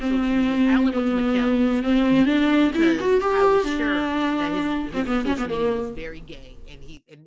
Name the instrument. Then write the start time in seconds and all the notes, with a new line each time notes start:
viola
0.00 C4
0.93 B3
1.83 C4
2.25 D4
2.74 E4
3.00 F#4
3.20 G4
3.64 D4
4.93 C4
5.06 B3
5.25 C#4
5.37 B3
5.49 A#3